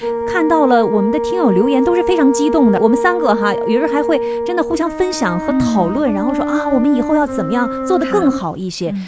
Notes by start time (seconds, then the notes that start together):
0.00 A#3
4.82 D#4
6.04 D4
7.25 C4